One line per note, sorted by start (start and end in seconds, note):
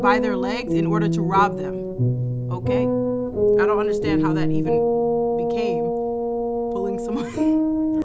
0.00 0.66 B3
0.66 1.32 E3
1.35 1.98 F#3
1.98 2.65 B2
2.65 3.32 B3
3.34 4.01 G#3
4.02 4.64 D#3
4.64 7.31 A#3
7.36 8.02 D#4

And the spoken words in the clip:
by their legs in order to rob them. Okay. I don't understand how that even became pulling someone. I